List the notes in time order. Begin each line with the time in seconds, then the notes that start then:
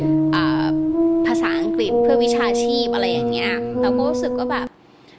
0.00 D#4
0.92 E4
1.87 A#3
3.74 B3